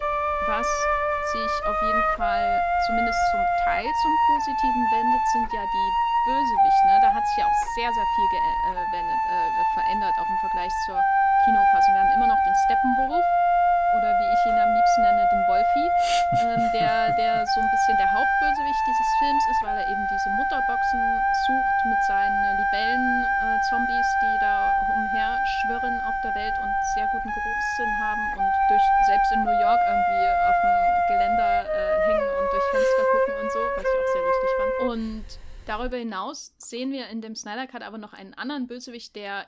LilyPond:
\new Staff \with { instrumentName = "flute" } { \time 4/4 \tempo 4 = 55 d''4. dis''8 f''4. ais''8 | a''4 ais''4 g''8 gis''8 ais''4 | a''2 g''2 | f''1 |
g''4 a''4 g''2~ | g''1~ | g''4 gis''4 g''4 f''4~ | f''4 dis''8 cis''8 c''8 cis''8 c''4 | }